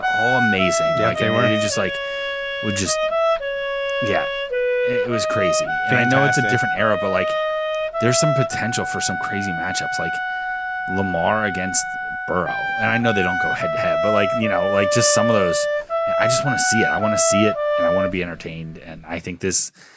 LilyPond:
\new Staff \with { instrumentName = "clarinet" } { \time 4/4 \tempo 4 = 106 fis''4 e''4 dis''4 cis''4~ | cis''4 dis''8 e''8 cis''2 | b'4 dis''4 fis''2 | dis''2 e''4 fis''4~ |
fis''1~ | fis''2 g''4 fis''4 | e''4. d''2~ d''8 | e''4 fis''4 e''4 d''4 | }